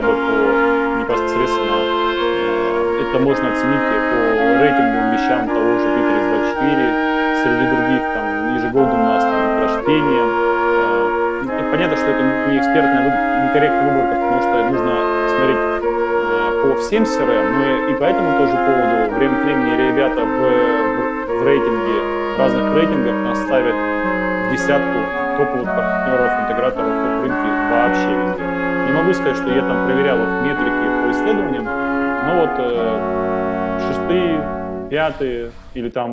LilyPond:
<<
  \new Staff \with { instrumentName = "flute" } { \time 4/4 \tempo 4 = 55 ais'4 c''4 cis''4 dis''4 | f''8 fis''8 gis''4 g''2 | f''8 dis''8 cis''4. dis''4 f''8~ | f''4. dis''4 cis''4 c''8~ |
c''8 f''4 ais'4 c''4 cis''8~ | cis''8 dis''8 cis''8 c''4 cis''4 dis''8~ | dis''8 cis''4 b'8 cis''4 b'8 a'8 | gis'2 fis'2 | }
  \new Staff \with { instrumentName = "oboe" } { \time 4/4 f'4 c''4. ais'8 gis'4~ | gis'4 ais'2. | c''4 ais'4. gis'4.~ | gis'4 ais'8 c''4 ais'4 a'8~ |
a'8 ais'8 gis'8 g'4 a'4 ais'8~ | ais'4. gis'2 fis'8~ | fis'8 e'8 fis'4 gis'4 fis'4~ | fis'4 f'4 cis'2 | }
  \new Staff \with { instrumentName = "clarinet" } { \time 4/4 cis'4 f'2 dis'4 | cis'8 dis'8 f'4 dis'2 | c'4 f'4. dis'4 cis'8 | dis'8 f'2. dis'8~ |
dis'8 f'4 dis'2 f'8~ | f'8 dis'2 cis'8 b8 a8 | b8 cis'8 d'4 cis'2 | d'4 cis'8 b8 a2 | }
  \new Staff \with { instrumentName = "bassoon" } { \time 4/4 ais4 a4 ais4 c'4 | cis'4 d'4 dis'2 | a4 ais4. c'4 cis'8~ | cis'4. a4 ais4 c'8~ |
c'8 cis'8 c'8 cis'8 dis'8 c'4 ais8 | gis8 g4 gis8 fis8 f8 cis8 fis8 | gis8 a8 gis8 fis8 f4 fis4 | b,4 cis4 fis,2 | }
>>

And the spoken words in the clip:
бы по непосредственно Э, это можно оценить по рейтинговым вещам того же Bittrex24, среди других там ежегодным нас награждением. Э, понятно, что это не экспертная, некорректная выборка, потому что нужно смотреть по всем CRM, но и по этому тоже поводу время от времени ребята в, в, в рейтинге, разных рейтингах нас ставят в десятку топовых партнеров, интеграторов в рынке вообще везде. Не могу сказать, что я там проверял их метрики по исследованиям, ну вот э, шестые, пятые, или там